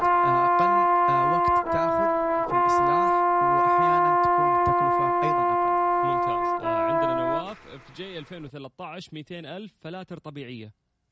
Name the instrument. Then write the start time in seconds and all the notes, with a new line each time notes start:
trombone
0.00 F4
1.65 E4
2.50 F4
6.62 E4